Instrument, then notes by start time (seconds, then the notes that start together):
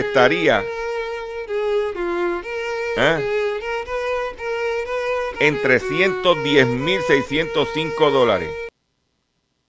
violin
0.00 G#4
0.50 A#4
1.46 G#4
1.95 F4
2.42 A#4
3.15 G#4
3.60 A#4
3.85 B4
4.37 A#4
4.85 B4
5.35 A#4
5.52 G#4
5.80 F#4
6.29 A#4
6.78 B4
7.27 A#4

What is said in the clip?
estaría ¿eh? en 310.605 dólares